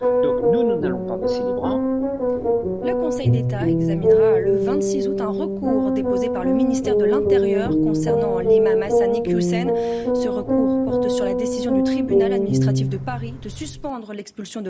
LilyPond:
\new Staff \with { instrumentName = "tuba" } { \time 4/4 \tempo 4 = 149 b4 ais4 fis4 b4 | c'4 cis'8 b8 ais8 fis8 b4 | b,4 e4 a4 g4~ | g2 c'4 b4 |
c'4 gis4 g4 dis4 | ais4 a4 ais4 f4 | ais4 b4 c'4 b4~ | b4 c'4 g4 c4 | }